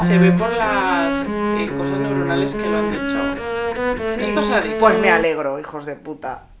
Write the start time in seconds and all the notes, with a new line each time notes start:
0.00 F3
0.39 A#3
0.64 C4
0.84 C#4
1.25 G#3
1.69 C#3
2.52 G#3
2.95 C#4
3.36 A#3
3.76 B3
3.97 A3
4.20 G#3
4.62 A3